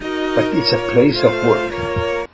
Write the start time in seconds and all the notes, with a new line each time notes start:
0.00 D#4 F#4 A#4 D#5
0.52 A#3 F4 C#5
1.12 A3 C5 F5
1.69 A#3 A#4 C#5